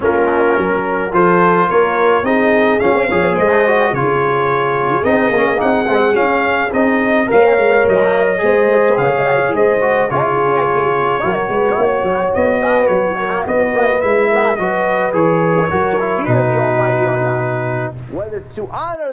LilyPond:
<<
  \new Staff \with { instrumentName = "trumpet" } { \time 4/4 \tempo 4 = 107 ais'2 c''4 cis''4 | dis''4 f''4 dis''4 cis''4~ | cis''4 dis''4 fis''4 f''4 | dis''4 f''4 dis''2 |
f''4 dis''4 cis''2~ | cis''2 dis''4 cis''4 | dis''4 e''4 dis''4 cis''4~ | cis''4 b'2. | }
  \new Staff \with { instrumentName = "horn" } { \time 4/4 f'4 ais'4 a'4 ais'4 | gis'4. cis''8 c''4 gis'4~ | gis'1~ | gis'4 cis''2 c''4 |
cis''4 c''4 gis'2 | ais'8 b'8 cis''4. b'4 ais'8 | b'4. ais'8 b'2 | ais'4 fis'2. | }
  \new Staff \with { instrumentName = "trombone" } { \time 4/4 cis'2 f'2 | dis'4 cis'8 gis'4 fis'8 f'4~ | f'4 dis'8 cis'8 dis'8 c'8 cis'4 | dis'4 ais'2 gis'4~ |
gis'4. fis'8 f'2 | fis'1~ | fis'4 e'4 fis'4 gis'4 | fis'8 e'8 dis'2. | }
  \new Staff \with { instrumentName = "tuba" } { \time 4/4 ais4 fis4 f4 ais4 | c'4 cis'8 f8 gis4 cis4~ | cis4 c'8 ais8 c'8 gis8 cis'4 | c'4 ais8 gis8 fis4 gis4 |
cis4 gis4 cis2 | fis8 gis8 ais8 fis8 b4 fis4 | b8 ais8 gis4 fis4 e4 | fis4 b,2. | }
>>